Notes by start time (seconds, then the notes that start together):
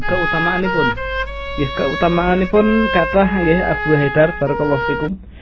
0.01 G#4
0.62 A#4
0.96 C5
1.26 C#5
2.54 C5
3.20 G#4
4.45 A#4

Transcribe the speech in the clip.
Keutamaanipun Nggih keutamaanipun kathah nggih Abu Haidar barakallahu fikum.